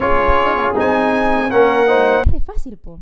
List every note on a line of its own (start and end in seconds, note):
0.00 0.74 C#4
0.00 0.74 F4
0.00 1.51 G#4
0.00 0.74 C#5
0.74 1.52 C4
0.74 1.49 D#4
0.74 1.50 G#5
1.50 2.24 A#3
1.50 1.86 C#4
1.50 1.88 A#4
1.50 2.24 F#5
1.86 2.24 D#4
1.86 2.24 C5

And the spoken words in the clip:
desde afuera cuando lo dice, eh, es re fácil, po.